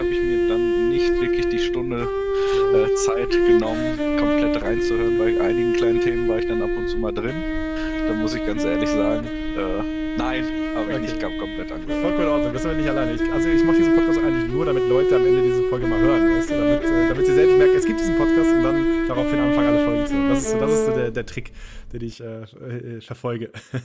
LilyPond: \new Staff \with { instrumentName = "viola" } { \time 4/4 \tempo 4 = 91 f'2. g'4~ | g'4 f'8 dis'8 d'4 f'4~ | f'2. dis'4~ | dis'4 d'4 dis'2~ |
dis'2 d'4 dis'4 | e'2 fis'2 | e'4 d'8 e'8 fis'4 e'4~ | e'4 d'4. cis'8 a4 | }